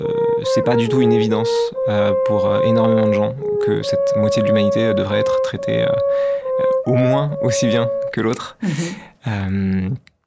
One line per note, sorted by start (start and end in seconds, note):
0.00 0.42 A#4
0.42 0.64 C5
0.64 0.84 A#4
0.84 1.28 G#4
1.28 1.72 A#4
1.74 3.37 C5
3.38 3.80 G#4
3.80 5.08 C#5
5.08 5.52 C5
5.55 6.41 C#5
6.41 6.84 C5
6.84 7.27 D#5
7.28 8.15 C#5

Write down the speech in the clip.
c'est pas du tout une évidence pour énormément de gens que cette moitié de l'humanité devrait être traitée au moins aussi bien que l'autre. Mmh.